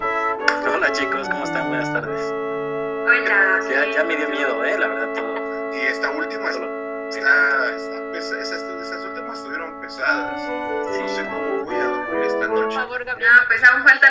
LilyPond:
<<
  \new Staff \with { instrumentName = "trumpet" } { \time 4/4 \tempo 4 = 149 e''4 cis''8 d''8 e''4 fis''4~ | fis''4 e''2.~ | e''1~ | e''1~ |
e''1~ | e''1~ | e''4 fis''2 e''4~ | e''4 d''2 cis''4 | }
  \new Staff \with { instrumentName = "horn" } { \time 4/4 a'4. gis'8 a'2~ | a'1~ | a'1~ | a'1~ |
a'1~ | a'1~ | a'2 b'2 | a'8 g'8 fis'4 e'2 | }
  \new Staff \with { instrumentName = "trombone" } { \time 4/4 e'4 d'4 cis'4 d'4~ | d'4 cis'2.~ | cis'1~ | cis'1~ |
cis'1~ | cis'1~ | cis'4 d'2. | cis'4 d'4 b4 a4 | }
  \new Staff \with { instrumentName = "tuba" } { \time 4/4 cis'4 b4 a8 g8 fis8 e8 | d4 a2.~ | a1~ | a1~ |
a1~ | a1~ | a4 d'8 cis'8 b8 a8 g4 | a4 b4 gis4 a4 | }
>>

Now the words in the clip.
Hola chicos, ¿cómo están? Buenas tardes. Hola. Ya, ya me dio miedo, ¿eh? La verdad, todo. Y esta última está, está pesa- esas, esas últimas estuvieron pesadas. No sé cómo voy a dormir esta Por noche. favor, Gabriel. No, pues aún falta